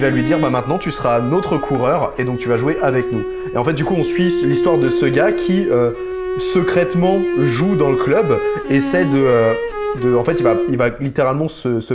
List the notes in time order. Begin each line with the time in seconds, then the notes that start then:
0.00 D#4
0.52 G#4
2.17 F#4
3.79 F4
5.94 F#4
7.02 F4
7.55 F#4
8.12 G#4
8.64 C#4
9.19 A#4
9.71 G#4
9.98 F#4
10.29 F4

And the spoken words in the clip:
va lui dire bah maintenant tu seras notre coureur et donc tu vas jouer avec nous. Et en fait du coup on suit l'histoire de ce gars qui secrètement joue dans le club, essaie de en fait, il va, il va littéralement se,